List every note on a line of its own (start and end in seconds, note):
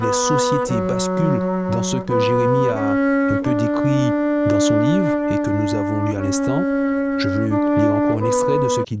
0.00 0.67 B3
0.68 2.04 F#3
2.08 2.74 B3
2.74 3.42 C#4
3.42 6.15 D4
6.16 7.49 C#4
7.49 8.17 D4
8.19 8.85 B3